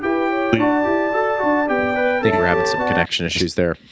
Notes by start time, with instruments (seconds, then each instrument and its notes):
0.00 tuba E4, trombone G4, horn B4, trumpet G5
0.29 horn C#5
0.56 tuba D4, trombone F#4, horn D5, trumpet A5
0.83 tuba E4, trombone G4
1.12 tuba F#4, trombone A4
1.38 tuba D4, trombone F#4
1.66 tuba B3, trombone G4, trumpet G5
1.95 trombone B4
2.21 tuba C#4, trombone A4, horn E5, trumpet A5
2.49 tuba A3, trombone G4, horn C#5
2.76 tuba B3, trombone F#4, horn D5